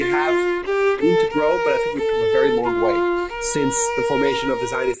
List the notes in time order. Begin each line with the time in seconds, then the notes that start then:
0.00 F4
0.65 G4
1.00 A4
1.30 A#4
1.98 A4
2.63 F4
3.29 A#4